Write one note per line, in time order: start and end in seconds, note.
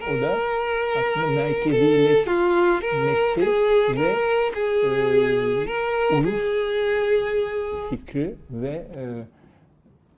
0.00 1.70 A#4
1.71 2.26 A4
2.26 2.81 F4
2.81 3.37 A#4
3.40 3.95 G#4
3.95 4.52 A#4
4.54 5.66 G#4
5.66 6.23 A#4
6.24 7.94 G#4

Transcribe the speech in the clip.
O da aslında merkezileşmesi ve e, ulus fikri ve e,